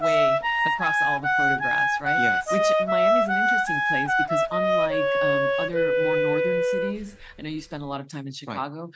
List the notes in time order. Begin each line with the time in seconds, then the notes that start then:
0.00 E5
0.41 A#5
0.78 G#5
1.22 F#5
1.59 G#5
2.03 F#5
2.45 D#5
2.86 E5
3.27 F#5
3.66 G#5
4.06 F#5
4.28 E5
4.49 D#5
4.89 C#5
5.72 B4